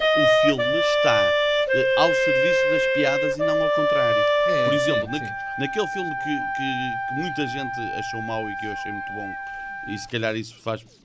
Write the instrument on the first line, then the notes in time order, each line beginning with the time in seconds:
clarinet
0.00 D#5
0.57 D5
1.67 C5
3.38 D5
5.04 G5